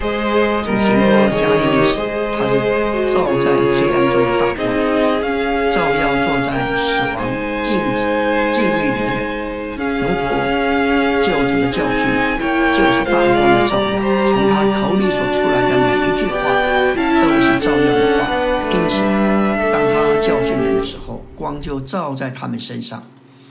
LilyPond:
<<
  \new Staff \with { instrumentName = "violin" } { \time 4/4 \tempo 4 = 92 dis''1~ | dis''4 cis''2 dis''4 | f''2 g''4 gis''4~ | gis''2. f''4~ |
f''2 gis''4 g''4 | f''4 ais''2 a''4~ | a''4 g''4 a''8 g''8 fis''4~ | fis''4 e''2. | }
  \new Staff \with { instrumentName = "violin" } { \time 4/4 c''4 ais'8 c''8 cis''4 c''4~ | c''4 gis'4 ais'4 gis'4~ | gis'2 ais'4 c''4~ | c''2. gis'4~ |
gis'2. cis''4 | c''8 d''4 c''8 d''2~ | d''2 f''16 e''8. a'4 | b'2 a'4. g'8 | }
  \new Staff \with { instrumentName = "viola" } { \time 4/4 gis'4 ais'4 gis'8 g'8 gis'4~ | gis'8 fis'8 f'2 dis'4 | cis'2. dis'4~ | dis'2. cis'4~ |
cis'2 dis'4 e'4 | f'4 g'2 fis'4~ | fis'4 g'8 fis'8 e'4 d'4~ | d'2. cis'4 | }
  \new Staff \with { instrumentName = "cello" } { \time 4/4 gis4 g4 dis4 gis4~ | gis4 cis4 ais4 c'4 | cis'2 ais4 gis4~ | gis2. cis'4~ |
cis'2 c'4 ais4 | gis4 g2 d'4~ | d'4 b4 cis'4 d'8 cis'8 | b8 a8 g4 a2 | }
>>